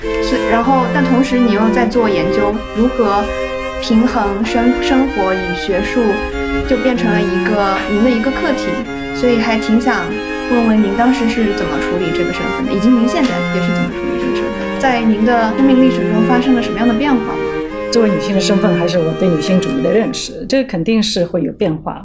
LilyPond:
<<
  \new Staff \with { instrumentName = "violin" } { \time 4/4 \tempo 4 = 95 c''4 d''2 c''4 | dis''2. f''4 | g''4 gis''4 f''8 fis''8 gis''4 | fis''2 f''4. fis''8 |
gis''4 fis''2 f''4 | dis''4 f''4 cis''2 | c''4. cis''8 dis''4 ais'4 | c''4 d''4 dis''2 | }
  \new Staff \with { instrumentName = "violin" } { \time 4/4 a'8 b'8 c''4 b'4 g'4 | c''2. ais'4~ | ais'4 gis'2 cis''4~ | cis''4 c''4 gis'2~ |
gis'4 ais'4 gis'4. ais'8 | c''2 ais'2~ | ais'8 gis'2~ gis'8 g'4 | gis'2 g'2 | }
  \new Staff \with { instrumentName = "viola" } { \time 4/4 e'4 a'4 g'8 f'8 dis'4 | g'2 gis'4 f'4 | dis'2 cis'8 dis'8 f'4 | dis'8 cis'8 dis'4 cis'2 |
dis'4 cis'4 dis'4 f'8 g'8 | gis'2 f'4 dis'4~ | dis'4 f'4 dis'2~ | dis'4 f'4 ais2 | }
  \new Staff \with { instrumentName = "cello" } { \time 4/4 a4 f4 g4 c4 | c'2. d'4 | dis'4 c'4 cis'4 f8 fis8 | gis2 cis4 cis'4 |
c'4 ais4 c'4 cis'4 | gis4 f4 ais8 gis8 g8 dis8 | gis8 g8 f4 c8 cis8 dis4 | gis4 f4 dis2 | }
>>